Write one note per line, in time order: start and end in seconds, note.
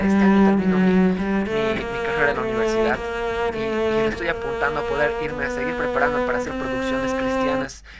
0.00 0.58 G3
0.58 1.17 F#3
1.17 1.46 G3
1.46 1.75 A3
1.79 2.35 A#3
2.35 2.94 A3
2.94 3.53 A#3
3.53 4.11 A3
4.13 5.29 A#3
5.29 6.47 B3
6.47 7.65 C4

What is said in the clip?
Este año termino mi, mi, carrera en la universidad y, y, le estoy apuntando a poder irme a seguir preparando para hacer producciones cristianas